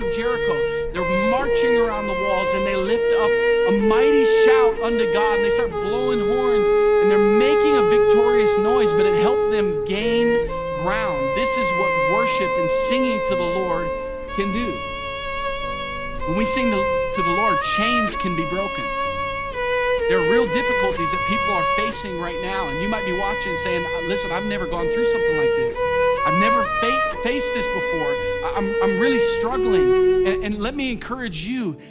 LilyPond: \new Staff \with { instrumentName = "viola" } { \time 4/4 \tempo 4 = 63 ais'4 c''8 ais'8 c''4 ais'4 | a'4 ais'4 gis'2~ | gis'2~ gis'8 ais'8 c''4~ | c''2. cis''4~ |
cis''4 c''4 cis''8 dis''8 cis''4~ | cis''8 b'8 ais'8 b'8 cis''4 b'4~ | b'2 ais'4 b'8 cis''8 | dis''8 b'4. ais'4 fis'4 | }